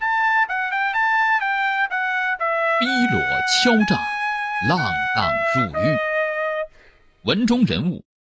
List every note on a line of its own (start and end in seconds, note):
0.00 0.48 A5
0.48 0.71 F#5
0.71 0.94 G5
0.94 1.40 A5
1.40 1.88 G5
1.90 2.37 F#5
2.39 2.85 E5
2.85 3.79 F#5
3.79 4.74 G#5
4.76 5.21 F#5
5.21 5.69 E5
5.74 6.69 D#5